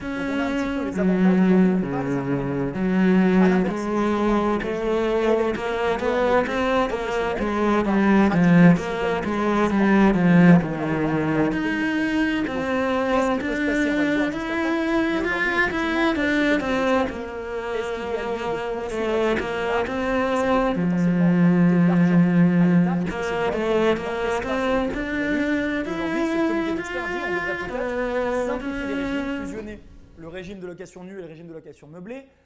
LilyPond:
\new Staff \with { instrumentName = "cello" } { \time 4/4 \tempo 4 = 65 cis'4 fis4 cis4 fis4 | gis4 a4 ais8 b8 c'8 ais8 | gis8 g8 f8 ais8 gis8 g8 f8 dis8~ | dis8 dis'4 c'4 d'4 e'8~ |
e'8 f'8 e'8 d'8 c'8 ais4.~ | ais8 a8 ais8 c'4 f4.~ | f4 ais8 a8 ais8 c'8 d'4 | e'4 f'4 b4 cis'4 | }